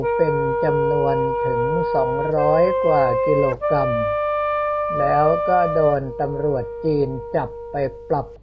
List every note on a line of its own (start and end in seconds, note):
0.00 2.34 A#4
2.34 3.54 C5
3.60 5.97 D5
5.97 8.36 A#4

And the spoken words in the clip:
เป็นจำนวนถึงสองร้อยกว่ากิโลกรัมแล้วก็โดนตำรวจจีนจับไปปรับ